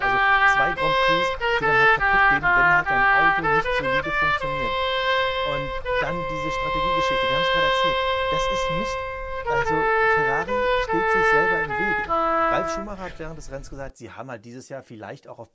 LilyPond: \new Staff \with { instrumentName = "oboe" } { \time 4/4 \tempo 4 = 149 g'2 c''4. ais'8 | a'4 g'4 f'4 g'4~ | g'8 a'8 b'8 c''8 d''4 c''4~ | c''2~ c''8 b'8 c''4~ |
c''1~ | c''2.~ c''8 ais'8 | a'2 b'4 a'4~ | a'4 gis'4 e'2 | }